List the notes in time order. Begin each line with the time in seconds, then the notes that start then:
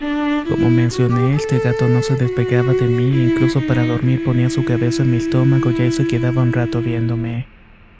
0.00 D4
0.45 E4
0.91 F#4
1.09 G4
1.33 A4
2.21 F#4
3.13 E4
3.56 D#4
4.03 E4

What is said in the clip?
Como mencioné, este gato no se despegaba de mí e incluso para dormir ponía su cabeza en mi estómago y ahí se quedaba un rato viéndome.